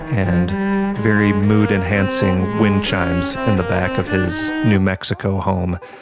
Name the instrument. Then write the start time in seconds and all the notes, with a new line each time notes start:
cello
0.00 D#3
0.25 F3
0.48 G3
0.97 G#3
1.43 A#3
1.93 C4
2.38 G#3
2.87 C#4
3.34 C4
3.57 A#3
3.81 C4
4.06 D4
4.28 D#4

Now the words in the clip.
and very mood enhancing wind chimes in the back of his New Mexico home.